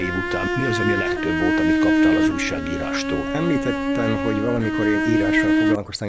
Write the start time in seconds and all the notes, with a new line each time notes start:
0.00 F4
1.15 D#4
2.30 C#4
4.60 D#4